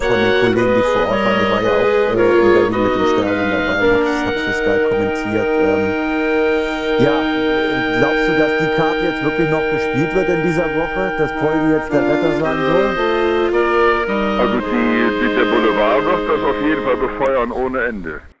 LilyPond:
<<
  \new Staff \with { instrumentName = "oboe" } { \time 4/4 \tempo 4 = 111 fis''4 dis''2. | cis''4 dis''4 f''4. fis''8~ | fis''4 g''2.~ | g''1~ |
g''1~ | g''2 f''4 dis''4~ | dis''4 d''4 dis''4 c''4~ | c''1 | }
  \new Staff \with { instrumentName = "clarinet" } { \time 4/4 cis''4 b'4 cis''4 b'4 | ais'8 gis'8 fis'4 b'4 ais'4~ | ais'1~ | ais'1~ |
ais'1~ | ais'2. c''4~ | c''4 ais'2 gis'4~ | gis'1 | }
  \new Staff \with { instrumentName = "viola" } { \time 4/4 fis'4. gis'8 ais'4 gis'4 | f'4 dis'2 d'4 | dis'1~ | dis'1~ |
dis'1~ | dis'2 f'4 g'4 | f'2 dis'2~ | dis'1 | }
  \new Staff \with { instrumentName = "bassoon" } { \time 4/4 ais4 b4 g4 gis4 | ais4 b8 ais8 gis4 ais4 | dis1~ | dis1~ |
dis1~ | dis4 dis'4 d'4 c'4 | a4 ais4 g4 gis4~ | gis1 | }
>>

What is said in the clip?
von den Kollegen, die vor Ort waren. Ich war ja auch äh, in Berlin mit dem Stadion dabei und hab's, hab's für Sky kommentiert. Ähm, ja, glaubst du, dass die Karte jetzt wirklich noch gespielt wird in dieser Woche, dass Poldi jetzt der Retter sein soll? Also die, die, der Boulevard wird das auf jeden Fall befeuern ohne Ende.